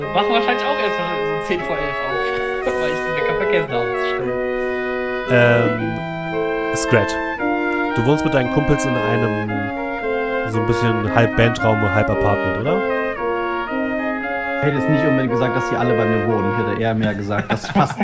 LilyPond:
<<
  \new Staff \with { instrumentName = "trumpet" } { \time 4/4 \tempo 4 = 114 dis''2. e''4 | fis''4 dis''4. e''8 fis''8 e''8 | dis''2 e''4 g''4~ | g''4 a''4 f''4 g''4~ |
g''4 gis''4 f''2 | cis''4 dis''4 f''4 dis''4 | f''8 dis''8 cis''4 dis''4 f''4 | dis''4 cis''4 dis''4 cis''4 | }
  \new Staff \with { instrumentName = "oboe" } { \time 4/4 c''2. cis''4~ | cis''4 b'2 cis''4 | b'1 | c''2 ais'2 |
c''2 gis'8 ais'8 c''4 | ais'4 gis'8 fis'8 f'4 ais'4 | c''4 ais'4. gis'4. | a'4 ais'4 c''4 ais'4 | }
  \new Staff \with { instrumentName = "horn" } { \time 4/4 gis'1 | fis'2 gis'4 fis'4~ | fis'2 b4 e'4~ | e'2 f'4 dis'4~ |
dis'2 cis'4 c'4 | f'4 dis'4 cis'2 | c'4 f'4 dis'4 cis'4 | dis'4 f'2. | }
  \new Staff \with { instrumentName = "tuba" } { \time 4/4 gis2. cis'4 | ais4 b4 ais8 gis8 ais4 | b2 g8 fis8 e4 | a2 d'4 dis'4 |
c'4 gis4 cis'4 a4 | ais4 c'4 cis'4 g4 | a4 ais4 c'4 cis'4 | c'4 ais4 a4 ais4 | }
>>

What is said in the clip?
äh, mache wahrscheinlich auch erst wahrscheinlich so um 10 vor 11 auf, weil ich den Wecker vergessen habe zu stellen. ähm, Scrat. Du wohnst mit deinen Kumpels in einem so ein bisschen halb Bandraum, halb Apartment, oder? Ich hätte jetzt nicht unbedingt gesagt, dass die alle bei mir wohnen. Ich hätte eher mehr gesagt, dass fast